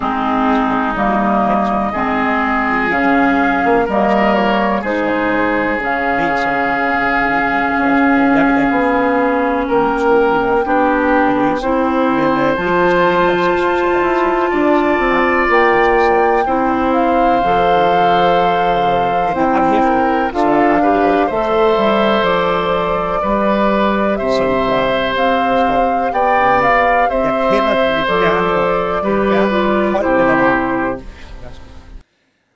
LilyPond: <<
  \new Staff \with { instrumentName = "flute" } { \time 4/4 \tempo 4 = 62 gis'4 dis''2 f''4 | dis''8 cis''8 c''4 f''2~ | f''2 g''2~ | g''4 a''2. |
g''4. f''2~ f''8 | g''4 f''4 e''4 d''4~ | d''4 e''4 f''4 g''8 f''8 | e''4 d''2 c''4 | }
  \new Staff \with { instrumentName = "oboe" } { \time 4/4 dis'2 gis'2 | ais'4 gis'2.~ | gis'2 ais'4 g'4 | c''2. d''4~ |
d''4 c''2.~ | c''8 ais'8 a'8 b'8 c''2 | b'4 c''2 d''4 | c''2 b'4 g'4 | }
  \new Staff \with { instrumentName = "clarinet" } { \time 4/4 c'4 ais4 c'4 cis'4 | ais4 dis'4 cis'2~ | cis'2. d'4 | e'4 f'2.~ |
f'4 e'4 a'2 | e'4 f'8 g'8 a'2 | g'1~ | g'4 a'4 g'8 f'8 e'4 | }
  \new Staff \with { instrumentName = "bassoon" } { \time 4/4 gis4 g4 gis4 cis8. ais16 | g4 gis4 cis2 | cis'4 b4 ais4 b4 | c'4 f4 f'8 e'8 d'8 c'8 |
ais4 c'4 f2 | c'4 d'4 a8 g8 f4 | g4 c4 c'4 b4 | c'4 f4 g4 c4 | }
>>